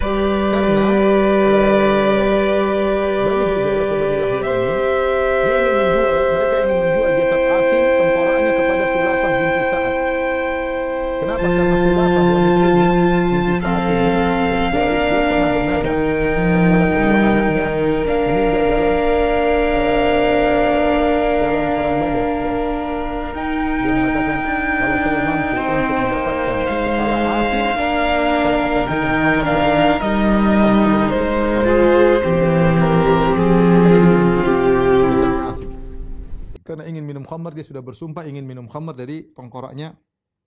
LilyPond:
<<
  \new Staff \with { instrumentName = "violin" } { \time 4/4 \tempo 4 = 54 d''1 | e''2 g''2~ | g''2~ g''16 a''4.~ a''16~ | a''16 f''2 g''4.~ g''16~ |
g''16 f''2.~ f''8.~ | f''4 g''2. | f''2 g''8 f''8 dis''4 | c''4. ais'8 gis'4 g'4 | }
  \new Staff \with { instrumentName = "violin" } { \time 4/4 b'1 | c''1~ | c''1~ | c''16 a'4 ais'2~ ais'8.~ |
ais'1~ | ais'2. c''4~ | c''4 ais'2.~ | ais'8 gis'8 g'4. f'4 e'8 | }
  \new Staff \with { instrumentName = "viola" } { \time 4/4 g'1~ | g'2~ g'16 e'4.~ e'16~ | e'2~ e'16 f'4.~ f'16~ | f'16 c'4 d'4 dis'4.~ dis'16~ |
dis'16 d'2.~ d'8.~ | d'4 dis'2.~ | dis'4 d'4 dis'8 d'8 dis'4~ | dis'8 f'8 c'2. | }
  \new Staff \with { instrumentName = "cello" } { \time 4/4 g1 | c'1~ | c'2~ c'16 f4.~ f16~ | f4~ f16 ais4 dis8 f8 g8 dis16~ |
dis16 ais2.~ ais8.~ | ais4 dis'4 d'4 c'8 ais8 | gis4 ais4 dis4 g4 | gis4 e4 f4 c4 | }
>>